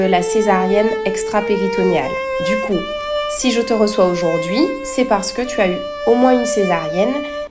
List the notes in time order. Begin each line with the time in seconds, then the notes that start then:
0.00 A4
1.34 A#4
2.02 C5
2.71 D5
3.40 C5
5.43 D5